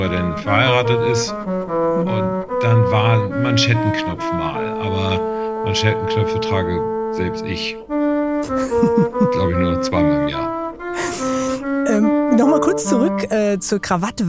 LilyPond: \new Staff \with { instrumentName = "bassoon" } { \time 4/4 \tempo 4 = 145 gis4 cis'8 b8 ais4 gis8 fis8 | e4 fis4 b2 | cis'4 dis'4 e'4 a4~ | a1~ |
a2. d'4~ | d'8 c'8 ais4 b4 c'4 | d'4 e'4 f'4 c'4 | cis'4 d'4 d4 g4 | }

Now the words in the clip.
er denn verheiratet ist. Und dann war Manschettenknopf mal. Aber Manschettenknöpfe trage selbst ich, glaube ich, nur noch zweimal im Jahr. Ähm, Nochmal kurz zurück äh, zur Krawatte.